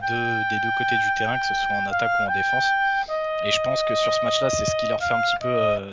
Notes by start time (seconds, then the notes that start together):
0.00 G5
1.90 F5
2.27 G5
3.07 D#5
4.99 F5
5.40 D#5